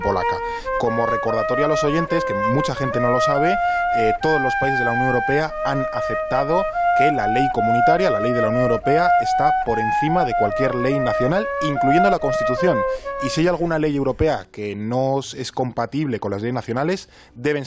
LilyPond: \new Staff \with { instrumentName = "flute" } { \time 4/4 \tempo 4 = 143 ais'4. c''8 cis''4 dis''4~ | dis''8 cis''8 c''4. cis''8 dis''4 | f''2 g''2~ | g''4 dis''2. |
f''4 fis''4 f''4 dis''4~ | dis''4 f''4 fis''4 gis''4 | fis''8 f''8 dis''8 cis''8 dis''4 cis''4 | f''4 dis''4 c''4 cis''4 | }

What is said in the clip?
polaca. Como recordatorio a los oyentes, que mucha gente no lo sabe, eh, todos los países de la Unión Europea han aceptado que la ley comunitaria, la ley de la Unión Europea, está por encima de cualquier ley nacional, incluyendo la Constitución. Y si hay alguna ley europea que no es compatible con las leyes nacionales, deben